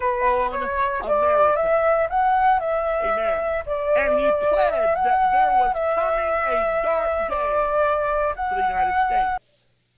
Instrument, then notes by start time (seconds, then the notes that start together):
flute
0.00 B4
0.51 C#5
1.07 D5
1.56 E5
2.09 F#5
2.59 E5
3.66 D5
4.70 E5
4.95 F#5
5.73 E5
7.29 D5
8.35 F#5